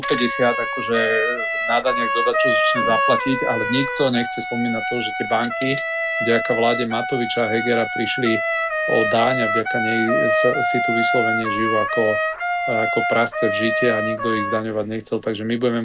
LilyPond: \new Staff \with { instrumentName = "trumpet" } { \time 4/4 \tempo 4 = 131 cis''2 dis''4 e''4 | cis''4 dis''4 cis''4 b'4~ | b'4 fis''2. | e''2. fis''4~ |
fis''2 e''4 dis''4 | e''4 fis''4 dis''4 f''4~ | f''4 cis''4 dis''4 f''4~ | f''4 dis''2 cis''4 | }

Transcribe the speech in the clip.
50, akože na daniach začne zaplatiť, ale nikto nechce spomínať to, že tie banky vďaka vláde Matoviča a Hegera prišli o dáň a vďaka nej si tu vyslovene žijú ako, ako prasce v žite a nikto ich zdaňovať nechcel. Takže my budeme